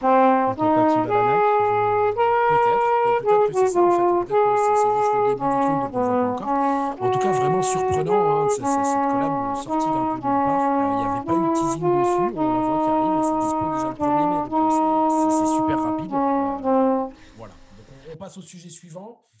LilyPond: \new Staff \with { instrumentName = "saxophone" } { \time 4/4 \tempo 4 = 112 c'4 dis'4 gis'2 | ais'2 gis'8 fis'8 f'4 | gis'2 cis'4 b4 | cis'4 fis'2 gis'4 |
cis'2 dis'4 cis'4~ | cis'4 e'4 f'4 dis'4~ | dis'2 d'4 dis'4~ | dis'2 cis'4 c'4 | }